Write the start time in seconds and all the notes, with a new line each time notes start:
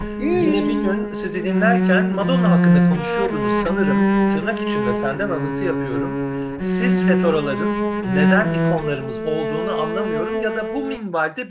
0.00 G#3
1.45 F#3
2.23 F3
2.95 A#3
3.29 G#3
3.68 G3
4.39 G#3
5.15 C#3
6.59 F#3
7.31 G#3
8.03 F#3
8.41 E3
8.79 A3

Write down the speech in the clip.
Yine bir gün sizi dinlerken Madonna hakkında konuşuyordunuz sanırım. Tırnak içinde senden alıntı yapıyorum. Siz heteroların neden ikonlarımız olduğunu anlamıyorum ya da bu minvalde